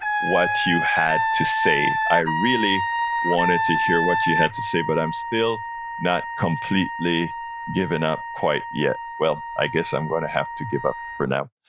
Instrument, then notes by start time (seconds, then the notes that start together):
trumpet
0.00 G#5
1.08 A5
2.25 A#5
3.37 A5
4.49 A#5